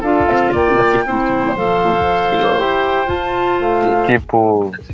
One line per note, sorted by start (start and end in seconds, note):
0.00 0.27 D4
0.00 1.05 F4
0.00 0.51 A4
0.00 0.53 F5
0.27 0.53 C4
0.52 1.04 A#3
0.52 1.03 D5
0.52 1.57 G5
1.04 1.56 C4
1.04 1.56 E4
1.04 4.12 C5
1.56 2.58 F3
1.56 2.57 A4
1.56 2.59 F5
2.57 3.06 E4
2.57 3.06 G4
2.57 3.08 G5
3.06 3.57 F4
3.06 4.09 F4
3.06 3.59 A5
3.59 4.11 A3
3.59 4.12 F5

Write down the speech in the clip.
Faz tempo que eu não assisto do Full. Chegou Tipo,